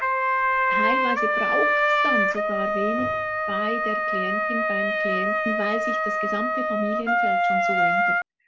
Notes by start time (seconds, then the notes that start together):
0.00 C5
1.15 D5
2.35 D#5
7.05 F5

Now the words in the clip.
teilweise braucht es dann sogar wenig bei der Klientin, beim Klienten, weil sich das gesamte Familienfeld schon so ändert.